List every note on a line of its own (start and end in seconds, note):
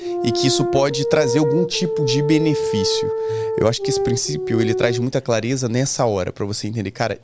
0.00 0.85 F4
0.86 1.71 A#4
1.71 3.78 A4
3.78 4.20 G4
4.24 5.09 F#4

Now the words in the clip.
e que isso pode trazer algum tipo de benefício. Eu acho que esse princípio ele traz muita clareza nessa hora para você entender, cara,